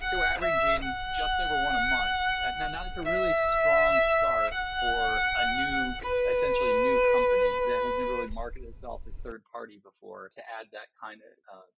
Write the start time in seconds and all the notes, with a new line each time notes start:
0.00 F#5
0.41 E5
0.81 F#5
3.04 E5
4.51 F#5
6.03 B4